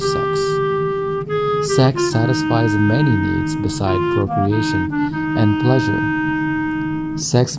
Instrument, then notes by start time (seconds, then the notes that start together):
clarinet
0.00 G4
1.26 G#4
1.67 G4
1.94 F4
2.11 D#4
3.84 F4
4.26 A#3
4.48 D#4
4.88 D4
5.10 D#4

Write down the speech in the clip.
sex. Sex satisfies many needs beside procreation and pleasure. Sex